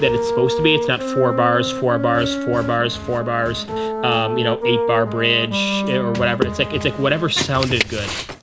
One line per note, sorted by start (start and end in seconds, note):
0.00 0.91 A#3
0.97 1.85 C4
1.85 2.76 C#4
2.78 3.66 G#3
3.66 4.57 A3
4.60 5.04 A#3
5.04 5.49 G#3
5.49 6.40 G3
6.43 7.34 G#3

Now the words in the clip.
that it's supposed to be. It's not four bars four bars four bars four bars um, you know eight bar bridge or whatever. It's like it's like whatever sounded good